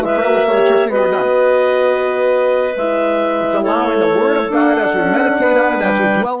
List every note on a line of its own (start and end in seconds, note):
0.00 0.22 G#3
0.00 0.22 E4
0.00 0.48 B4
0.00 0.91 E5
0.22 0.88 A#3
0.22 0.46 F#4
0.46 0.89 G4
0.46 0.90 C#5
0.89 2.75 B3
0.89 2.75 F#4
0.89 3.62 B4
0.89 2.77 D#5
2.76 3.64 G#3
2.76 4.53 E4
2.76 3.63 E5
3.62 4.49 A3
3.62 5.37 A4
3.62 4.50 C#5
4.49 4.92 D4
4.49 6.26 D4
4.49 5.80 F#5
4.96 5.40 C#4
5.39 5.82 B3
5.39 6.26 B4
5.80 6.26 G3
5.80 6.24 G5